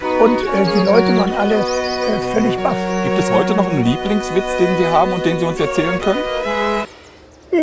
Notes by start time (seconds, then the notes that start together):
0.00 B3 D#4 F#4 B4
0.43 A#3 C#4 C#5
0.64 G#4
0.85 F#3 F#4 A#4
1.28 B3 B4 D#5
2.13 B2
2.56 F#3 A#4 C#5
3.82 B3 B4 D#5
5.56 A#3 C#5
6.00 B3 B4 D#5
6.24 A#3
6.42 G#3 G#4 E5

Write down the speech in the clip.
und äh, die Leute waren alle äh, völlig baff. Gibt es heute noch einen Lieblingswitz, den Sie haben und den Sie uns erzählen können?